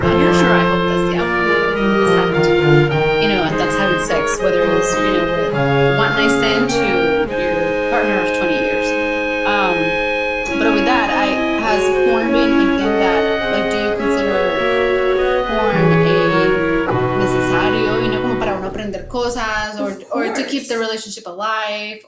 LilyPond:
<<
  \new Staff \with { instrumentName = "oboe" } { \time 4/4 \tempo 4 = 103 c''2 d''4 dis''4 | f''4 g''4 c''4 cis''8 dis''8~ | dis''4. f''2 g''8~ | g''8 gis''2.~ gis''8~ |
gis''1~ | gis''2 fis''2 | e''2 dis''4 cis''4~ | cis''4 b'2. | }
  \new Staff \with { instrumentName = "clarinet" } { \time 4/4 a'2 ais'2~ | ais'2 gis'4 ais'8 c''8~ | c''4. cis''4 gis'4 ais'8~ | ais'8 c''2.~ c''8~ |
c''2 cis''4 dis''4 | cis''8 c''8 cis''4 dis''2 | cis''2~ cis''8 b'4. | ais'4 fis'2. | }
  \new Staff \with { instrumentName = "viola" } { \time 4/4 f'2. g'4 | f'4 dis'2~ dis'8 gis'8~ | gis'8 dis'8 gis'4. cis'4.~ | cis'8 dis'2.~ dis'8~ |
dis'2 e'4 dis'8 e'8 | fis'4 e'4 a'4 gis'4~ | gis'4 fis'4. gis'16 a'16 gis'4 | fis'8 e'8 dis'2. | }
  \new Staff \with { instrumentName = "double bass" } { \time 4/4 f2 ais8 gis8 g8 f8 | dis8 d8 dis4 gis2 | fis8 gis4 cis4 cis'8 c'8 ais8~ | ais8 gis2.~ gis8~ |
gis2 cis'4 c'4 | gis4 cis'2 c'4 | cis'8 b8 ais4 b4 e4 | fis4 b,2. | }
>>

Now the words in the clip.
That Yeah. for sure. I hope that's the outcome of everyone that's having to, you know, that's having sex, whether it's you know with one night stand to your partner of twenty years. Um, but with that, I has porn been a thing that like do you consider porn a necesario, you know, como para uno aprender cosas or or to keep the relationship alive